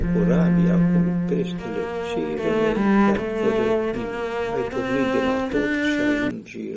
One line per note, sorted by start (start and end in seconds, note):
0.02 1.58 F3
1.58 2.37 A#3
2.37 2.76 A3
2.76 3.15 G3
3.17 3.94 A3
3.94 4.71 A#3
4.71 5.50 C4
5.52 6.31 D4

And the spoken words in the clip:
corabia, cu peștele și rămâi chiar fără nimic. Ai pornit de la tot și ajungi